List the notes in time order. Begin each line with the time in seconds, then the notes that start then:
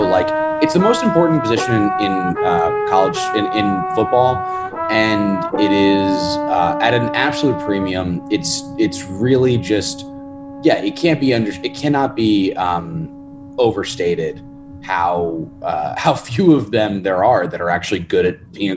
0.00 D#4
0.78 E4
1.58 F#4
2.35 G#4
3.14 F#4
4.74 E4
5.55 D4
7.92 C#4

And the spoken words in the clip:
Like it's the most important position in, in uh, college in, in football, and it is uh, at an absolute premium. It's it's really just yeah, it can't be under it cannot be um, overstated how uh, how few of them there are that are actually good at being a